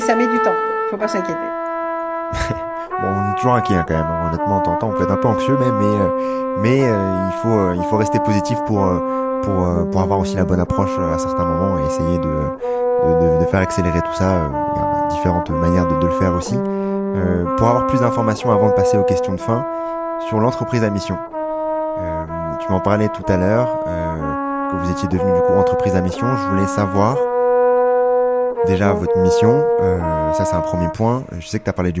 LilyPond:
\new Staff \with { instrumentName = "trombone" } { \time 4/4 \tempo 4 = 62 a'4 e'2 fis'4 | e'8 d'8 c'2 e'4 | d'4 c'4 g4 c'4~ | c'4 b4 e'4 d'4 |
c'4 g4 c'4 b4 | e'2 dis'4 e'4 | dis'4 cis'4 b4 cis'4 | b4. ais16 gis16 ais4 dis'4 | }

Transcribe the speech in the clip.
ça met du temps. Faut pas s'inquiéter. bon, on est toujours inquiet hein, quand même. Hein. Honnêtement, t'entends, on peut être un peu anxieux, mais mais euh, mais il faut il faut rester positif pour pour pour avoir aussi la bonne approche à certains moments et essayer de de, de, faire accélérer tout ça. Il y a différentes manières de, de le faire aussi. pour avoir plus d'informations avant de passer aux questions de fin sur l'entreprise à mission, euh, tu m'en parlais tout à l'heure euh, que vous étiez devenu du coup entreprise à mission. Je voulais savoir déjà votre mission. Euh, ça c'est un premier point. Je sais que tu as parlé du